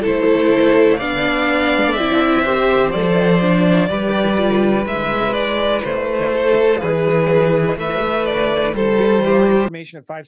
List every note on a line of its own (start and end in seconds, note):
0.00 1.00 A3
0.00 0.99 E4
0.00 0.96 A4
0.00 0.98 C5
0.96 1.96 B3
0.96 1.97 D4
0.96 2.41 D5
0.96 1.92 F5
1.92 2.93 C4
1.92 2.89 E5
1.99 2.45 E4
2.42 2.93 G4
2.42 3.87 C5
2.91 3.89 F3
2.91 3.41 A4
2.91 4.85 D5
3.41 3.90 D4
3.89 4.85 G3
3.89 4.37 G4
3.89 6.30 B4
4.37 4.85 F4
4.85 5.82 G#3
4.85 9.69 E4
4.85 5.33 E5
5.33 5.81 D5
5.83 6.81 A3
5.83 6.80 C5
6.32 6.81 A4
6.80 7.76 E3
6.80 7.78 G#4
6.80 7.76 B4
7.76 8.73 A3
7.76 8.75 B4
7.76 8.25 E5
8.25 8.74 D5
8.73 9.69 G3
8.73 9.23 A4
8.73 9.69 C5
9.25 9.69 G4